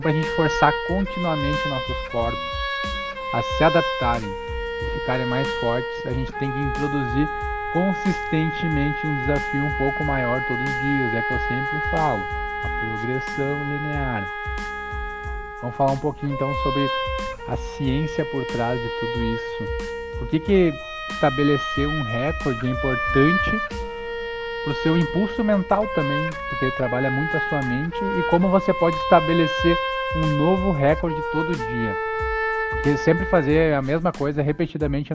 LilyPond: \new Staff \with { instrumentName = "oboe" } { \time 4/4 \tempo 4 = 57 ais'4 c''4 cis''4 c''4 | ais'2 gis'2~ | gis'1~ | gis'2.~ gis'8 c''8~ |
c''8 ais'2. dis''8~ | dis''4. d''4 ais'4.~ | ais'8 c''8 cis''8 gis'4 ais'8 c''4~ | c''4. ais'8 a'2 | }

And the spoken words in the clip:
para a gente forçar continuamente nossos corpos a se adaptarem e ficarem mais fortes, a gente tem que introduzir consistentemente um desafio um pouco maior todos os dias. É que eu sempre falo, a progressão linear. Vamos falar um pouquinho então sobre a ciência por trás de tudo isso. Por que, que estabelecer um recorde é importante para o seu impulso mental também, porque trabalha muito a sua mente e como você pode estabelecer um novo recorde todo dia. Porque sempre fazer a mesma coisa repetidamente